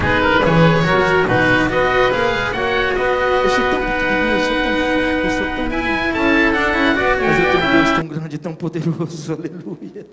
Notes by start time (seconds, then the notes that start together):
0.00 G#3 D#4 G#4 B4
0.21 A#4
0.40 E3 G#4 B4 C#5
0.83 F#3 F#4 A#4
1.27 B2 D#4 F#4 B4
1.69 B3 F#4 B4 D#5
2.11 A#3 G#4 F5
2.34 G#3
2.52 A#3 F#4 C#5 F#5
2.95 B3 B4 D#5
3.79 D#4 F#5
5.70 E4 G#5
6.12 C#4 A4 A5
6.52 D4 F#5
6.73 C#4 E4
6.94 B3 F#4 D5
7.17 A3 C#5 G5
7.39 B3 D5
7.60 C#4 E4 E5